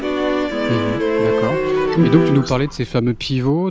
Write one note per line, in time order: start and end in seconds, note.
0.00 0.49 B3
0.00 0.51 D4
0.00 0.50 F#4
0.00 0.99 D5
0.50 1.00 G#3
0.50 0.98 B3
0.50 1.48 E4
0.98 1.47 A3
0.98 1.49 A3
0.98 1.73 C5
1.49 1.99 D#3
1.49 1.97 F#3
1.49 1.97 F#4
1.75 1.86 B4
1.86 1.99 A4
1.97 2.50 E3
1.97 2.47 B3
1.97 2.46 E4
1.97 2.50 G4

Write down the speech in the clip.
Mhm, d'accord. Et donc, tu nous parlais de ces fameux pivots.